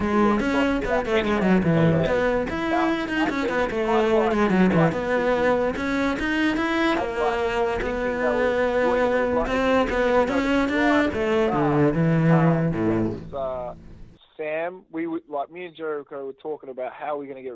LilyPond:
\new Staff \with { instrumentName = "cello" } { \time 4/4 \tempo 4 = 146 gis4 cis'4 b8 a8 gis8 fis8 | e4 b4 e'4. dis'8 | cis'8 b8 a4. gis8 fis8 e8 | b2 cis'4 dis'4 |
e'4 ais2 b4~ | b2. c'4 | b4 cis'4 d'4 a4 | d4 e2 a,4 | }